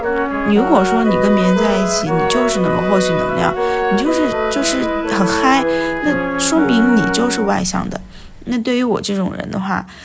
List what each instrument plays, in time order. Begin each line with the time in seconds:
0.00 bassoon A#3, clarinet C#4, oboe F#4, flute C#5
0.29 bassoon G#3, oboe G#4
0.53 bassoon F#3, clarinet F#4, oboe A#4, flute F#5
1.03 bassoon B3, oboe B4, flute D#5
1.52 bassoon A#3, clarinet G#4, flute E5
1.80 bassoon G#3
2.05 bassoon A#3, clarinet F#4, oboe C#5, flute F#5
2.32 flute E5
2.52 bassoon B3, oboe B4, flute D#5
3.29 flute E5
3.53 bassoon A#3, oboe C#5, flute F#5
4.04 bassoon B3, oboe B4, flute D#5
4.30 bassoon A3
4.52 bassoon G#3, clarinet E4, flute E5
4.79 flute D#5
5.02 bassoon A3, flute C#5
5.31 oboe A4
5.52 bassoon E3, oboe G#4, flute B4
6.04 bassoon F3, clarinet C#4, flute C#5
6.53 bassoon F#3, oboe F#4, flute A#4